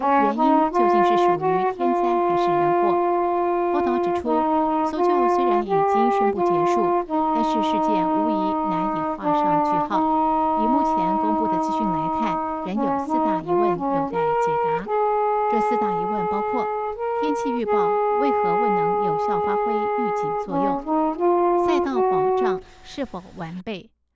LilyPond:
\new Staff \with { instrumentName = "saxophone" } { \time 4/4 \tempo 4 = 85 cis'8 dis'8 f'4 fis'8 f'4.~ | f'2 dis'4 f'4 | g'4 f'4 dis'2~ | dis'4 d'4 dis'2~ |
dis'2 cis'8 dis'8 f'8 cis'8 | ais'4 gis'2. | ais'4 gis'2.~ | gis'4 cis'8 dis'8 f'4 fis'4 | }